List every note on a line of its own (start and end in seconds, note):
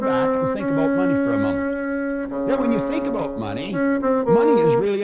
0.00 0.57 C4
0.57 2.29 C#4
2.29 3.71 C#3
3.71 3.99 C#4
4.01 4.24 C4
4.24 4.82 A#3